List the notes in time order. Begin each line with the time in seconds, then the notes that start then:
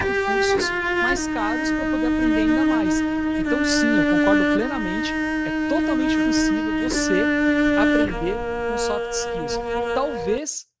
0.00 G4
0.60 F4
1.15 D#4
3.45 D4
4.59 D#4
6.93 D4
8.09 A#3